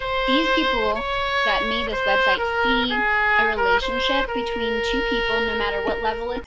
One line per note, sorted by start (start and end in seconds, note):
0.00 0.95 C5
0.95 1.90 C#5
1.91 2.38 C5
2.38 2.85 A#4
2.89 3.56 G#4
3.56 3.80 A#4
3.81 4.27 C5
4.27 6.41 A#4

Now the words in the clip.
These people that made this website see a relationship between two people no matter what level it's